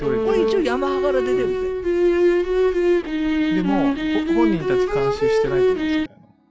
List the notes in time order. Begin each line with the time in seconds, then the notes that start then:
0.00 A3
0.62 F#4
1.83 F4
2.44 F#4
2.72 F4
3.06 D#4
3.64 C#4
3.96 D#4
4.26 E4
4.60 F#4
4.87 G#4
5.17 A4
5.47 F#4
5.75 D#4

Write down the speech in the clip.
これ一応ヤマハから出てるぜ、でもほ本人たち監修してないと思うそれあの